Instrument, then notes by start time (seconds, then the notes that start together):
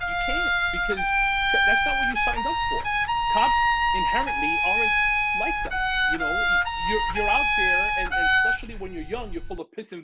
oboe
0.00 F5
0.96 G5
2.15 G#5
2.35 A#5
2.84 G#5
3.07 A#5
4.26 G#5
5.70 F#5
6.19 F5
6.65 A#5
7.15 G#5
8.10 F#5